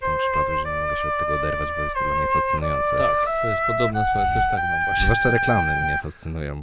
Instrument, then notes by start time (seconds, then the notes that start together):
flute
0.01 C5
0.64 D5
1.94 C5
2.61 D5
3.25 E5
3.92 F#5
4.56 G5